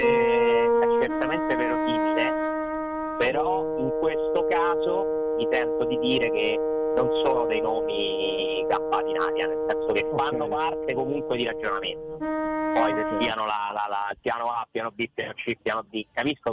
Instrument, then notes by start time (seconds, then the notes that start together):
bassoon
0.00 A#3
1.06 D#4
3.30 D#3
12.19 D#4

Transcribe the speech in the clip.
È certamente verosimile, però in questo caso mi sento di dire che non sono dei nomi campati in aria, nel senso che okay. fanno parte comunque di ragionamenti. Poi okay. se siano la, la, la, il piano A, piano B, piano C, piano D, capisco